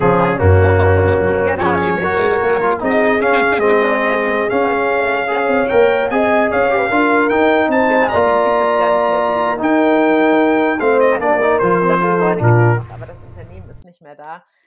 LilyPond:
<<
  \new Staff \with { instrumentName = "trumpet" } { \time 4/4 \tempo 4 = 150 gis'4 fis'2. | cis''2. dis''4 | f''4 dis''2~ dis''16 f''8.~ | f''2~ f''16 g''4 gis''8.~ |
gis''16 f''2 g''4 a''8.~ | a''16 ais''2.~ ais''8. | g''2. f''8 dis''8 | d''4 c''2 ais'4 | }
  \new Staff \with { instrumentName = "horn" } { \time 4/4 cis'1 | gis'4 ais'2 gis'4~ | gis'1~ | gis'4~ gis'16 cis''2 dis''8.~ |
dis''16 cis''8. b'16 ais'2 c''8.~ | c''16 d''2.~ d''8. | ais'2. c''4 | ais'2 a'4 f'4 | }
  \new Staff \with { instrumentName = "trombone" } { \time 4/4 f4 ais2. | cis'4 fis'4. f'8 dis'4 | cis'4 c'2~ c'16 cis'8.~ | cis'4~ cis'16 gis'4 ais'4 gis'8.~ |
gis'8. g'8 f'4 dis'4.~ dis'16~ | dis'16 f'2.~ f'8. | dis'2. c'4 | d'8 dis'8 f'8 c'8 f'8 dis'8 d'4 | }
  \new Staff \with { instrumentName = "tuba" } { \time 4/4 cis4 fis,2 fis4 | f4 fis8 gis8 ais4 c'4 | cis'4 gis2~ gis16 cis'8.~ | cis'4.~ cis'16 c'8 ais4 c'8.~ |
c'16 cis'4 d'4 dis'4 c'8.~ | c'16 ais2.~ ais8. | dis'2. a4 | ais4 f2 ais,4 | }
>>